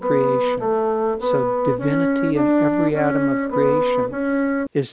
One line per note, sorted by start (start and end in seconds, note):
0.00 0.58 B3
0.59 1.17 A3
1.20 1.77 B3
1.77 2.34 C#4
2.34 2.92 D4
2.93 3.50 C#4
3.50 4.08 B3
4.11 4.67 C#4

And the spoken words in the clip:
creation. So, divinity in every atom of creation is